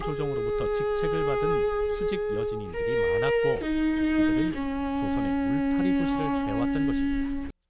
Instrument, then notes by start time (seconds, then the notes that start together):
viola
0.00 G#4
2.73 A#4
3.61 D#4
4.54 C#4